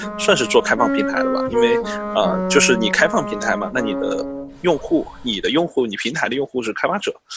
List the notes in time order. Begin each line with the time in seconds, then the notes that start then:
0.00 G#3
0.75 C#4
1.13 C4
1.52 A#3
1.81 G#3
2.23 F#3
2.97 G#3
3.73 C#3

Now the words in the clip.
算是做开放平台的吧，因为呃，就是你开放平台嘛，那你的用户，你的用户，你平台的用户是开发者，